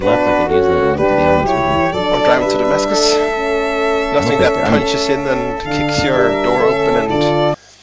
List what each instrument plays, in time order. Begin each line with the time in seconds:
0.01 tuba B3, horn D4, flute F#4, violin B4
0.47 tuba A3, horn C#4, violin F#4
0.96 tuba G3, horn D4, flute G4, violin B4
1.42 tuba F#3, horn E4, violin C#5
1.65 tuba E3
1.92 tuba F#3, horn D4, flute A4, violin D5
2.39 tuba G3, flute B4, violin E5
2.88 tuba A3, flute A4
3.34 horn C#4
5.64 tuba D3, horn D4, violin F5
6.12 tuba G3, flute A#4, violin E5
6.58 tuba A3, horn C#4, flute A4
7.07 tuba D3, horn F4, violin D5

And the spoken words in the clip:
left I could use that on. To be honest with you. on Driving to Damascus, nothing that that- I mean- punches in and kicks your door open and